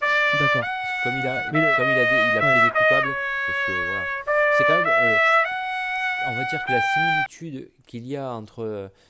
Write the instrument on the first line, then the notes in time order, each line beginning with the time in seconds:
trumpet
0.01 D5
0.61 F#5
1.53 E5
1.80 D#5
2.40 E5
2.74 D#5
3.03 C#5
4.26 D5
4.85 E5
5.45 F#5
6.66 G5